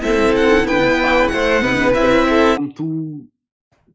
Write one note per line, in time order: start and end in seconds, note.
0.00 0.64 C4
0.00 1.61 E4
0.00 0.67 A4
0.00 0.34 E5
0.36 0.67 F#5
0.64 1.28 B3
0.64 1.31 B4
0.64 1.27 G5
1.27 1.62 A3
1.27 1.62 C5
1.27 1.92 F#5
1.61 1.94 B3
1.61 1.93 D#4
1.61 2.27 B4
1.94 2.57 C4
1.94 2.57 E4
1.94 2.57 E5
2.29 2.57 A4